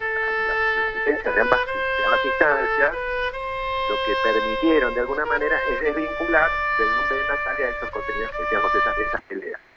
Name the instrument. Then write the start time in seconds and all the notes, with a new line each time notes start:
oboe
0.00 A4
1.25 B4
1.66 C5
2.48 A4
2.92 B4
3.32 C5
5.24 A#4
5.39 C5
5.84 D5
7.92 C#5
8.32 D5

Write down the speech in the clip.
las, sentencias de ambas, instancias lo que permitieron de alguna manera es desvincular del nombre de Natalia esos contenidos que decíamos, esas, peleas.